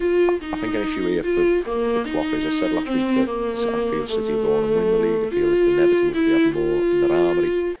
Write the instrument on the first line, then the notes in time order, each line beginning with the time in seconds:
viola
0.00 F4
0.41 D#4
1.23 F4
1.65 A#3
2.05 D#4
2.85 C4
3.26 A#3
4.09 A3
5.31 F4
6.13 E4
6.52 F4